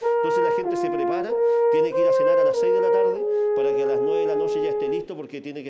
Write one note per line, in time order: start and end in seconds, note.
0.01 0.63 A#4
0.63 1.27 F4
1.28 1.91 A#4
1.91 2.53 C5
2.53 3.15 A#4
3.15 5.04 G#4